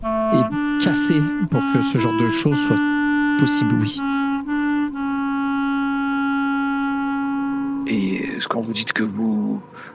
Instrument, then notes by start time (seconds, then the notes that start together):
clarinet
0.02 A3
0.49 D4
1.50 C#4
1.94 E4
2.48 D4
3.94 C#4
4.43 D4
4.90 C#4